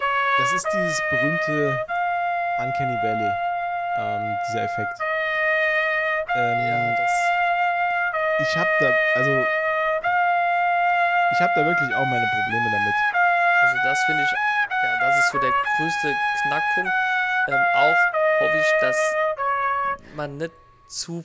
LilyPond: \new Staff \with { instrumentName = "trumpet" } { \time 4/4 \tempo 4 = 96 cis''4 dis''2 f''4~ | f''1 | dis''2 f''2~ | f''4 dis''2. |
f''2. fis''4 | gis''4 f''4 fis''4 gis''8 fis''8 | f''8 cis''8 gis''2 fis''4 | f''4 dis''2 cis''4 | }